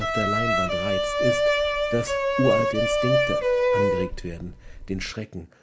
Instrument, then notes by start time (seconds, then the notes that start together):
violin
0.00 E5
0.68 D5
2.06 C#5
2.74 D5
3.41 B4